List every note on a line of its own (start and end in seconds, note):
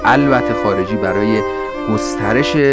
0.00 0.86 D4
0.00 0.85 F4
0.00 0.86 B4
0.00 0.87 D5
0.85 1.72 D#4
0.85 1.71 G4
0.85 1.72 C5
0.85 2.16 C5
1.72 2.59 D4
1.72 2.59 F4
1.72 2.58 D5
2.16 2.59 B4